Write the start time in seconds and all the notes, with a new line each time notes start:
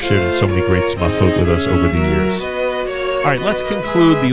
0.00 A3 F4 C5 F5
0.48 A#3 A#4 C#5
0.95 C4 D#4 G#4 D#5
1.44 C#4 E5
1.90 F#3 F#4 A#4
2.38 B3 B4 D#5
2.86 A#3 C#5
3.36 B3 B4 D#5
3.61 A#3
3.81 G#3 G#4 E5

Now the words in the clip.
shared in so many great smachot with us over the years. All right, let's conclude the